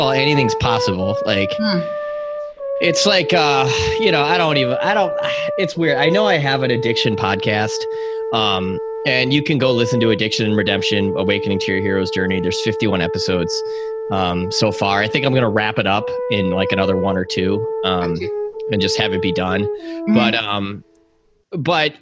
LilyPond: \new Staff \with { instrumentName = "horn" } { \time 4/4 \tempo 4 = 94 a'4 b'8 cis''8 d''2 | cis''4 a'2 d''4~ | d''4 b'4 a'2~ | a'2. b'4 |
a'1~ | a'1~ | a'4 b'2 a'4~ | a'8 gis'8 a'4. gis'8 e'4 | }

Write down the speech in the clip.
all anything's possible like hmm. it's like uh you know i don't even i don't it's weird i know i have an addiction podcast um and you can go listen to addiction and redemption awakening to your hero's journey there's 51 episodes um, so far. I think I'm going to wrap it up in like another one or two um, and just have it be done. Mm-hmm. But um, but